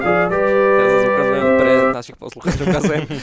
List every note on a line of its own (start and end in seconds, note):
0.00 0.29 F3
0.00 0.31 G#4
0.00 0.30 D5
0.00 0.28 F5
0.29 1.39 G3
0.29 1.94 G4
0.29 1.39 B4
0.29 1.39 D5
1.39 1.94 C4
1.39 1.94 C5
1.39 1.94 E5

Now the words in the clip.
teraz zase ukazujem pre našich poslucháčov, ukazujem,